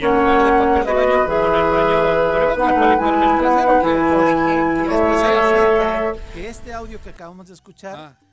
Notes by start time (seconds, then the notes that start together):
0.00 A#3 C#4 C#5 F#5
0.85 B3 F#4 B4 D#5
1.25 E3 G#4 E5
2.54 B3 D#4 F#5
2.74 A3
2.98 G#3 E4 G#5
3.37 B3 F#5
3.62 D#4
3.81 E3 E4 G#5
4.86 A3 C#5 E5
5.28 A4